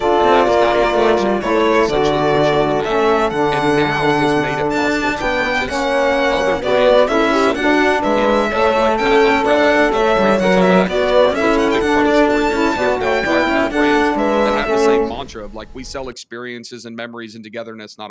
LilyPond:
<<
  \new Staff \with { instrumentName = "violin" } { \time 4/4 \tempo 4 = 127 d''2. cis''4 | d''2 e''4 fis''4~ | fis''2 a''4 g''4 | fis''2 d''4 e''4 |
fis''4 e''2 g''4 | fis''4 e''4 fis''8 e''8 d''4 | e''8 fis''16 g''16 fis''8 d''8 a''4. g''8~ | g''4 fis''4 e''2 | }
  \new Staff \with { instrumentName = "horn" } { \time 4/4 a'4 ais'2 a'4~ | a'1~ | a'2. b'4 | cis''2 b'4 a'8 g'8 |
fis'4 b'4 cis''4 a'4 | d''4 cis''2 b'4 | a'2. d''8 cis''8 | d''8 e''8 a'4 b'4 a'4 | }
  \new Staff \with { instrumentName = "saxophone" } { \time 4/4 f'2. e'4 | fis'2 cis'4 d'4~ | d'1 | cis'2 fis'4 e'4 |
d'2 a'2~ | a'2 ais'4 fis'4 | e'4 d'4. e'8 fis'4 | e'4 d'2 cis'4 | }
  \new Staff \with { instrumentName = "cello" } { \time 4/4 d'8 c'8 ais4 a8 g8 a4 | d2 a4 d4~ | d2 d'4 b4 | ais2 b4 cis'4 |
d'4 gis4 a4 cis'4 | d'4 a8 g8 fis4 b4 | cis'4 d'4. cis'8 b8 a8 | b8 cis'8 d'4 gis4 a4 | }
>>